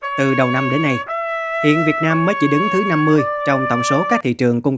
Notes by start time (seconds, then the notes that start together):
0.01 C#5
1.07 E5
2.09 C#5
3.16 D5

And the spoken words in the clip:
từ đầu năm đến nay. Hiện Việt Nam mới chỉ đứng thứ 50 trong tổng số các thị trường cung